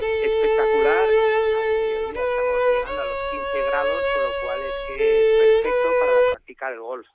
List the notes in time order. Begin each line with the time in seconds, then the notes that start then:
0.00 A4
2.15 B4
2.86 C#5
4.97 A4
5.64 B4